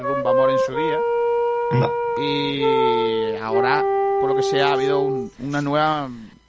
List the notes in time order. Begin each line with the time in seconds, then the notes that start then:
0.00 C#5
0.23 C5
0.72 A#4
2.55 A4
3.47 G4